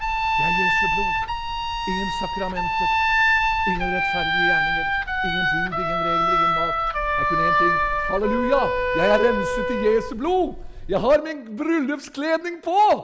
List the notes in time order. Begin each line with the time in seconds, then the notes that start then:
0.00 A5
1.27 A#5
2.55 A5
3.79 G5
5.06 F#5
5.71 E5
6.94 D5
8.22 B4